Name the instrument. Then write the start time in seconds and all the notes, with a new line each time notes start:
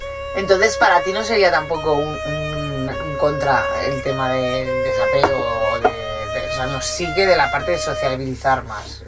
violin
0.00 C#5
1.74 D#5
2.91 C#5
4.05 D#5
4.64 C5
5.23 C#5
5.81 D#5
7.01 F5
7.59 D#5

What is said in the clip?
Entonces, para ti no sería tampoco un, contra el tema del desapego o de, de- O sea, no, sí que de la parte de sociabilizar más.